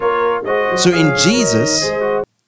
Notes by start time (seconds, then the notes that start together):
0.00 A#3 F4 A#4 C#5
0.44 G#3 F#4 C5 D#5
0.70 F#3
0.90 F3 G#4 C#5 F5
1.15 C#3
1.32 F#3 A#4 D#5
1.57 D#3
1.80 G#3 G#4 C5
2.00 F#4